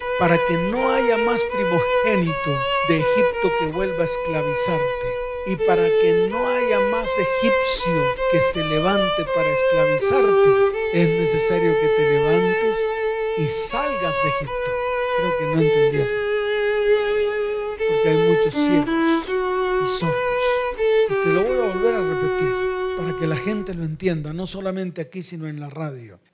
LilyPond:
\new Staff \with { instrumentName = "violin" } { \time 4/4 \tempo 4 = 81 b'4 ais'4 b'4 cis''4 | b'8 ais'8 b'2~ b'8 a'8~ | a'8 b'4 c''4 b'8 c''8 d''8~ | d''8 c''4 g'4 a'4.~ |
a'2~ a'8 cis''4 b'8~ | b'4 a'8 gis'2~ gis'8 | a'4 d'8 e'8 fis'4 b'4 | a'8 g'8 fis'2. | }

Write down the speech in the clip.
Para que no haya más primogénito de Egipto que vuelva a esclavizarte y para que no haya más egipcio que se levante para esclavizarte, es necesario que te levantes y salgas de Egipto. Creo que no entendieron. Porque hay muchos ciegos y sordos. Y te lo voy a volver a repetir para que la gente lo entienda, no solamente aquí, sino en la radio.